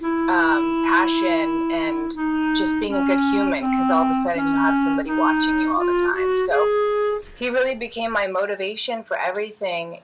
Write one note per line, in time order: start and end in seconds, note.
0.00 2.14 E4
2.14 2.86 D#4
2.87 3.58 C#4
3.58 4.30 C4
4.34 5.04 C#4
5.04 5.76 D#4
5.76 6.12 F4
6.12 6.48 F#4
6.49 7.21 G#4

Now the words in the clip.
um, passion and just being a good human because all of a sudden you have somebody watching you all the time. So he really became my motivation for everything.